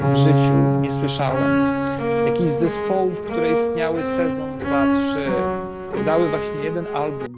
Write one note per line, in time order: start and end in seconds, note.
0.00 1.32 C#3
1.33 1.98 C#4
1.98 2.63 A#3
2.63 3.29 G#3
3.29 3.95 A#3
3.95 4.61 C4
4.62 5.26 C#4
5.26 5.92 F#3
5.96 7.26 G#3